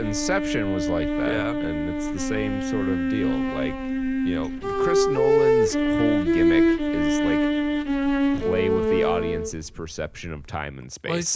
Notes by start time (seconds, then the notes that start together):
0.00 D4
2.16 C4
4.62 G4
5.14 A4
5.71 D4
6.25 E4
6.78 D4
7.85 C#4
8.41 A3